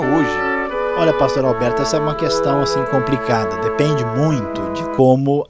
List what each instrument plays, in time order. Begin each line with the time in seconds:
0.00 bassoon D4, horn F#4, oboe A4, flute D5
0.36 bassoon C#4
0.68 bassoon B3, horn G#4, oboe B4
1.42 bassoon A3, oboe E4, horn A4, flute C#5
2.14 bassoon E3, horn G#4, flute B4
2.85 bassoon A3, horn A4, flute C#5
4.29 bassoon G#3, horn E4, flute B4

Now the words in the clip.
hoje? Olha, pastor Alberto, essa é uma questão assim complicada. Depende muito de como